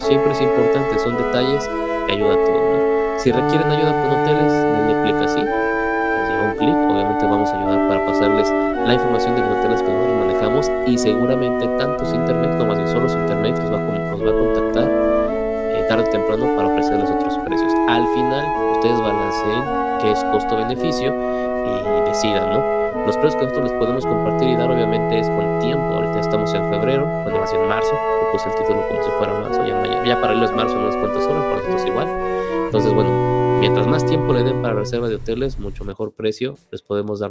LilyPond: <<
  \new Staff \with { instrumentName = "flute" } { \time 4/4 \tempo 4 = 55 e''2. fis''4~ | fis''4 g''4 fis''4 e''4 | fis''4 e''4 dis''4 e''4~ | e''4 cis''8 d''8 e''4 fis''4 |
gis''2 fis''4 dis''4 | e''4 dis''4 e''2~ | e''2. fis''4 | d''4 cis''4 b'2 | }
  \new Staff \with { instrumentName = "viola" } { \time 4/4 a'4 b'4 a'2~ | a'2. g'4 | fis'2. gis'4~ | gis'4 e'4 a'2 |
gis'4 cis''2 b'4~ | b'1~ | b'4 cis''4~ cis''16 b'8. cis''4~ | cis''8 b'4 ais'8 fis'2 | }
  \new Staff \with { instrumentName = "saxophone" } { \time 4/4 cis'4 b8 e'8 cis'4 d'4~ | d'4 e'4 d'2 | cis'2 b2~ | b4 a4. e'8 d'8 cis'8 |
e'2 cis'4 fis'4 | gis'4 a'8 fis'8 gis'2~ | gis'4 a'4. gis'8 fis'4~ | fis'8 g'8 fis'8. e'16 d'2 | }
  \new Staff \with { instrumentName = "tuba" } { \time 4/4 a4 gis4 a4 d4 | d'4 cis'4 d'2 | ais2 b4 e4~ | e4 a8 b8 cis'4 d'4 |
e'4 a4 ais4 b4 | gis4 b4 e2~ | e4 a2 ais4 | b4 fis4 b,2 | }
>>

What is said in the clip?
Siempre es importante, son detalles que ayuda a todo, ¿no? Si requieren ayuda con hoteles, denle clic así, les llega un clic, obviamente vamos a ayudar para pasarles la información de los hoteles que nosotros manejamos y seguramente tantos Intermex, no más bien solo Intermex los va a, los va a contactar eh, tarde o temprano para ofrecerles otros precios. Al final, ustedes balanceen qué es costo-beneficio y decidan, ¿no? Los precios que nosotros les podemos compartir y dar obviamente es con tiempo. Ahorita estamos en febrero, bueno, más bien marzo, porque puse el título como si fuera marzo, ya, mañana, ya para él es marzo en unas cuantas horas, para nosotros igual. Entonces, bueno, mientras más tiempo le den para reserva de hoteles, mucho mejor precio les podemos dar